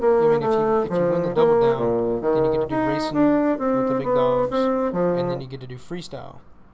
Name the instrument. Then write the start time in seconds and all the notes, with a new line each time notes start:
bassoon
0.00 A#3
0.40 A3
0.89 F3
1.35 A#3
1.76 A#2
2.21 D#3
2.70 D#4
3.13 D4
3.58 C4
4.02 B3
4.50 C4
4.92 F3